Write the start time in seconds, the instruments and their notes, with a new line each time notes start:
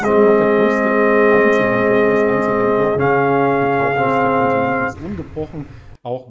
0.00 tuba G#3, trombone C4, horn G#4, trumpet D#5
2.95 tuba C#3, trombone C#4, trumpet F5
3.96 trombone C4